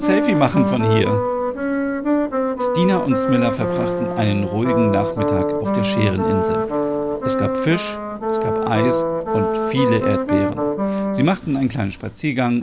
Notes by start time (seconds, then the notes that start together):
0.00 D4
0.52 G3
0.77 A3
1.02 B3
1.54 C#4
2.03 D4
2.31 C4
2.56 B3
3.09 C4
3.57 F3
4.62 E3
5.15 D3
5.63 G3
6.16 A3
6.67 D3
7.20 C4
7.68 G#3
8.19 A3
8.72 E3
9.24 A3
9.74 B3
10.00 C4
10.26 D4
10.55 D3
10.76 G3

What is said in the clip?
Selfie machen von hier. Stina und Smilla verbrachten einen ruhigen Nachmittag auf der Schäreninsel. Es gab Fisch, es gab Eis und viele Erdbeeren. Sie machten einen kleinen Spaziergang